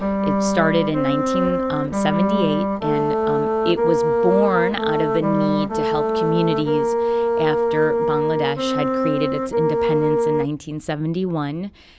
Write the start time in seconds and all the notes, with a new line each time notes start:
0.00 G3
0.92 C4
1.91 G3
2.80 A3
3.76 A#3
4.76 A3
5.20 G3
5.68 A3
6.65 A#3
8.55 C4
9.51 A#3